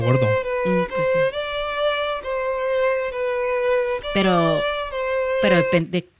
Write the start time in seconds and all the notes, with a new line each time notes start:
0.00 C5
0.43 B4
0.90 C5
1.31 D5
2.23 C5
3.11 B4
4.02 D5
4.91 C5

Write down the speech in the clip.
gordo. Mm, pues sí. Pero, pero depende